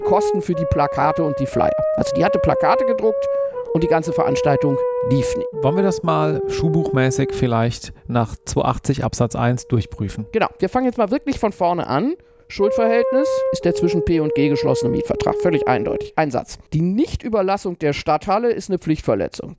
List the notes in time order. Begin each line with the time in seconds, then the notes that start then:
0.00 G#4
0.51 C#5
1.52 D#5
2.02 C#5
2.50 C5
3.01 C#5
3.52 B4
3.66 A#4
4.02 B4
5.53 A4
6.05 G4
7.55 A#4
12.59 C5
13.60 G#4
14.11 A#4
15.11 G#4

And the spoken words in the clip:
Kosten für die Plakate und die Flyer. Also die hatte Plakate gedruckt und die ganze Veranstaltung lief nicht. Wollen wir das mal schuhbuchmäßig vielleicht nach 280 Absatz 1 durchprüfen? Genau, wir fangen jetzt mal wirklich von vorne an Schuldverhältnis ist der zwischen P und G geschlossene Mietvertrag. Völlig eindeutig. Ein Satz. Die Nichtüberlassung der Stadthalle ist eine Pflichtverletzung.